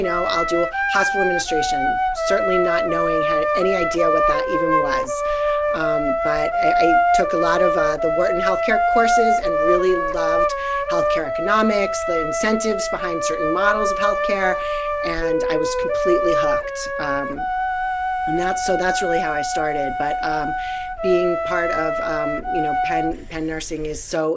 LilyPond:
\new Staff \with { instrumentName = "flute" } { \time 4/4 \tempo 4 = 83 e''4 g''4 fis''4 e''4 | d''4 e''8 d''8 c''4 d''4 | e''4 f''4 d''4 e''4 | f''4 d''8 cis''8 d''8 cis''8 d''8 e''8~ |
e''2 d''2~ | d''4 b'4 d''4 cis''4 | fis''1~ | fis''4 e''2 fis''4 | }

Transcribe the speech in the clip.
know I'll do hospital administration, certainly not knowing had any idea what that even was. Um, but I, I, took a lot of uh, the Wharton healthcare courses and really loved healthcare economics, the incentives behind certain models of healthcare, and I was completely hooked. Um, and that's so that's really how I started. But um, being part of um, you know Penn Penn Nursing is so